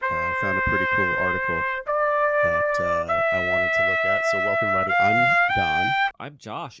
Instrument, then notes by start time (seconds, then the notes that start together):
trumpet
0.01 C5
1.86 D5
3.08 E5
4.88 F5
5.49 G5